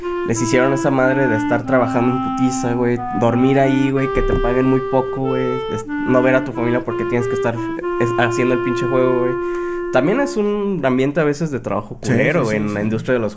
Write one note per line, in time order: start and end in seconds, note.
0.00 0.32 F4
0.32 0.97 E4
0.97 1.61 D4
1.61 2.92 C4
2.93 3.25 B3
3.25 3.58 C4
3.59 3.92 D4
3.93 5.21 G4
5.21 5.85 A4
5.85 6.50 D4
6.50 6.83 E4
6.86 7.16 F4
7.16 7.49 G4
7.53 7.79 E4
7.79 10.40 F4